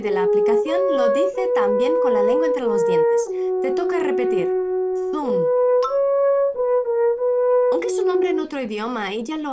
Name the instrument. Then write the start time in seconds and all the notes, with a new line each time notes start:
horn
0.00 G#4
0.65 C#5
1.33 B4
2.62 A#4
3.26 F#4
5.23 B4
5.87 C#5
6.55 B4
6.84 A#4
7.17 B4
7.82 F#4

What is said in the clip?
de la aplicación lo dice también con la lengua entre los dientes. Te toca repetir. Zoom. Aunque su nombre en otro idioma, ella lo